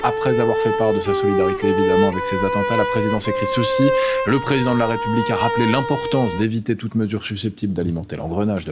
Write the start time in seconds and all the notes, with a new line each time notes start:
0.00 A4
1.05 G4
1.61 A4
2.12 B4
3.23 C5
4.28 A#4